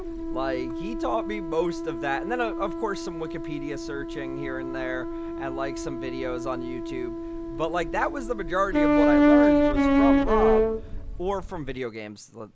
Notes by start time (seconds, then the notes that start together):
0.00 E4
8.72 D4
9.75 C#4
10.26 A3